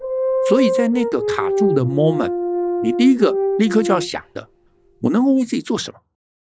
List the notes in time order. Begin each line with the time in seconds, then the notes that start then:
0.00 C5
0.92 A#4
1.14 G#4
1.36 G4
1.82 F4
3.18 G4
3.64 F4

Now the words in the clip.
所以在那个卡住的 moment，你第一个立刻就要想的，我能够为自己做什么？